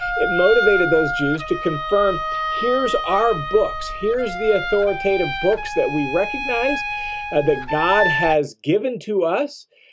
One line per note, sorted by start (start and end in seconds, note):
0.00 1.39 F5
1.39 4.17 D#5
4.17 4.86 F5
4.86 5.56 G5
5.57 7.66 G#5
7.67 8.35 A5